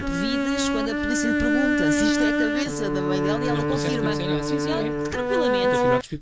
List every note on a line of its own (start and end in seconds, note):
0.00 0.88 C#4
0.88 2.65 D4
2.65 5.12 D3
5.14 6.01 B3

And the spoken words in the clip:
pevides, quando a polícia lhe pergunta se isto é a cabeça da mãe dela, e ela confirma. ela. Sim, sim, Ela, é. Tranquilamente. Continuar cuspir